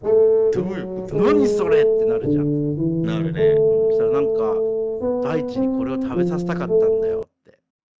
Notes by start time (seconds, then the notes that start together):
0.03 A3
0.54 F#3
1.12 G#3
1.66 A3
2.24 D3
2.76 E3
3.37 A3
5.00 B3
5.55 C4
6.14 F3
6.67 A3